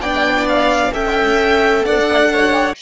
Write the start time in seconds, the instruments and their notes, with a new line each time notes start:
0.00 cello B3, viola D4, violin D5 G5
0.48 violin F5
0.92 cello C#4, viola A4, violin E5 G5
1.83 cello D4, violin D5 F#5
2.32 violin C#5